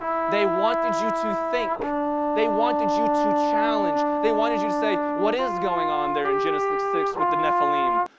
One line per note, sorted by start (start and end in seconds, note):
0.00 1.79 E4
1.81 5.37 D4
5.37 6.24 F4
6.24 7.14 G4
7.18 8.06 F4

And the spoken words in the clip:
They wanted you to think. They wanted you to challenge. They wanted you to say, What is going on there in Genesis 6 with the Nephilim?